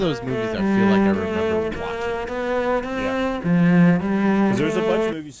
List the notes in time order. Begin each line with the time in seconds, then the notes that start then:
0.00 A#3
0.28 A3
0.57 G3
1.14 A3
1.75 A#3
2.28 B3
2.83 C4
3.43 F3
4.00 G3
4.58 A3